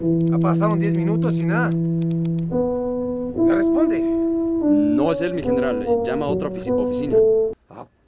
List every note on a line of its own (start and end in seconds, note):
0.00 2.50 E3
2.51 3.34 B3
3.37 4.61 E4
4.61 5.00 D4
5.00 5.42 C#4
5.44 5.85 B3
5.85 6.27 A#3
6.27 6.66 F#3
6.66 7.08 B3
7.10 7.52 A3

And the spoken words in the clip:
ha pasado 10 minutos y nada. Le responde. No es él, mi general. Llama a otra ofici- oficina. ¿A